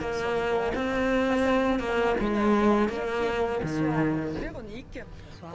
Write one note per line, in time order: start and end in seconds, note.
0.00 0.72 A#3
0.74 1.79 C4
1.79 2.15 A#3
2.20 2.88 G#3
2.88 3.61 A#3
3.63 4.35 D#3